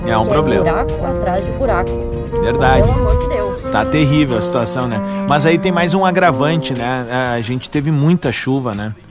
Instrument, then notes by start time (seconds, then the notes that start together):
bassoon
0.00 F3
0.34 D#3
1.00 F3
1.61 A#2
2.30 A#3
2.91 B3
3.62 C4
4.27 F3
4.90 G3
6.22 C3